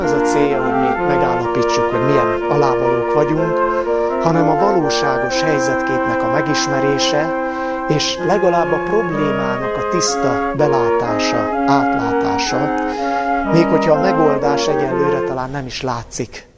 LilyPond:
<<
  \new Staff \with { instrumentName = "flute" } { \time 4/4 \tempo 4 = 125 ais'4 f''2 d''4 | dis''4 d''2 c''4 | d''8 e''8 f''4 g''2~ | g''1~ |
g''4 gis''2 dis''4~ | dis''4 f''4 cis''4 dis''4 | f''4 fis''2 f''4 | dis''4 f''8 dis''8 cis''4 c''4 | }
  \new Staff \with { instrumentName = "flute" } { \time 4/4 f'4. g'8 a'4 ais'4 | c''4 ais'2 c''4 | ais'4 a'4 d''4 c''4~ | c''1~ |
c''2 cis''2 | c''4 cis''4 ais'4 gis'4~ | gis'4 ais'4 gis'2 | ais'4 c''4 f'8 g'8 a'4 | }
  \new Staff \with { instrumentName = "clarinet" } { \time 4/4 d'4 c'4 f'2~ | f'1~ | f'2. e'4~ | e'1~ |
e'4 f'2 ais'4 | gis'2 f'4 dis'4 | cis'2 dis'4 cis'4~ | cis'4 c'4 cis'8 dis'8 f'4 | }
  \new Staff \with { instrumentName = "bassoon" } { \time 4/4 ais4 a4 f4 ais4 | a4 ais2 a4 | ais8 c'8 d'8 c'8 ais4 c'4~ | c'1~ |
c'4 f2 g4 | gis4 cis'4 ais4 c'4 | cis'4 ais4 c'4 cis'4 | g4 a4 ais4 f4 | }
>>